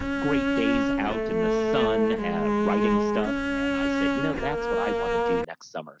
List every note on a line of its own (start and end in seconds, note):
0.00 1.06 C#4
1.11 2.17 A3
2.17 3.24 G#3
3.24 4.33 C#4
4.38 5.44 A#3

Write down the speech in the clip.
great days out in the sun uh, writing stuff. And I said, you know, that's what I want to do next summer.